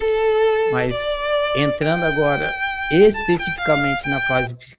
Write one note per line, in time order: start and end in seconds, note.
0.00 0.88 A4
0.90 1.79 D5
1.81 3.13 G5
3.13 3.35 A5
3.38 3.57 G5
3.57 4.02 F5
4.03 4.47 G5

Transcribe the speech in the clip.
Mas entrando agora especificamente na fase